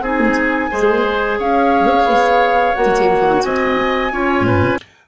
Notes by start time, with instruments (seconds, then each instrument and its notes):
0.00 bassoon C4, clarinet D#4, oboe G#4, flute G#5
0.70 bassoon G#3, clarinet G#4, oboe C5
1.38 bassoon C#4, oboe C#5, flute F5
2.04 bassoon B3
2.74 bassoon A#3, clarinet F#4, flute F#5
3.42 bassoon C4, oboe D#5, flute G#5
4.11 bassoon C#4, clarinet F4, oboe C#5
4.46 oboe B4